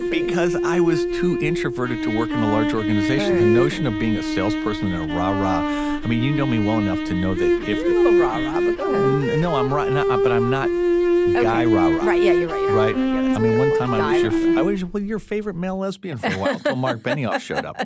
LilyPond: \new Staff \with { instrumentName = "viola" } { \time 4/4 \tempo 4 = 130 f'1 | dis'4 d'4 dis'4 f'4 | dis'2. d'4~ | d'4 dis'2. |
f'8 dis'8 f'4 dis'8 f'8 g'4 | ais'8 gis'8 g'2 f'4~ | f'4 e'4 f'4 g'4 | c'4 a'4 g'8 f'8 e'4 | }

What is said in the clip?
things? Because I was too introverted to work in a large organization. Right, the notion of being a salesperson and a rah rah. I mean, you know me well enough to know that if You're a little rah rah, but go ahead. N- no, I'm right, not, but I'm not guy Okay. rah rah. Right, yeah, you're right, you're right. guy rah. Yeah, that's I mean, one point. time I was your. I was well, your favorite male lesbian for a while until Mark Benioff showed up.